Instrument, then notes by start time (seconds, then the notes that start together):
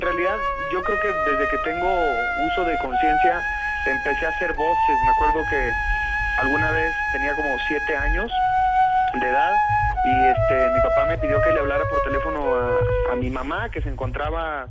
flute
0.01 C#5
0.82 D#5
1.63 F5
2.90 F#5
3.30 G#5
4.56 A5
5.36 G#5
8.27 F#5
9.10 G#5
9.94 F#5
10.33 E5
11.18 D#5
11.56 C#5
12.43 B4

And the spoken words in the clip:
realidad yo creo que desde que tengo uso de conciencia empecé a hacer voces. Me acuerdo que alguna vez tenía como siete años de edad y este mi papá me pidió que le hablara por teléfono a, a mi mamá que se encontraba